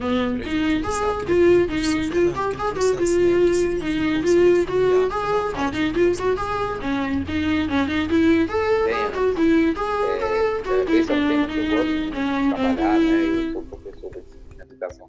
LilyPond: \new Staff \with { instrumentName = "viola" } { \time 4/4 \tempo 4 = 141 b4 dis'4 gis'4 f'4 | dis'4 f'8 g'8 gis'8 fis'8 f'4~ | f'4 dis'4 f'4 fis'4 | gis'4 cis'8 dis'8 f'8 fis'8 gis'4 |
cis'4 dis'4 cis'8 dis'8 e'4 | a'4 gis'8 fis'8 e'4 gis'4 | a'4 fis'8 e'8 d'4 dis'4~ | dis'8 cis'4 c'8 e'2 | }